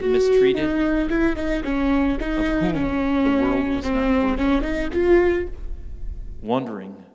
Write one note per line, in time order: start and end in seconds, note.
0.00 0.54 F#4
0.54 1.09 D#4
1.09 1.36 E4
1.36 1.63 D#4
1.64 2.18 C#4
2.20 2.73 D#4
2.73 3.82 C#4
3.83 4.37 C4
4.37 4.61 C#4
4.61 4.88 D#4
4.92 5.47 F4